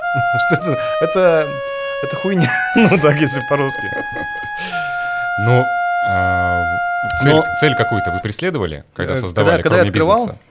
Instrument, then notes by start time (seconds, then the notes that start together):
clarinet
0.00 F5
0.59 D#5
1.19 C#5
2.35 F#5
2.95 G#5
4.70 F5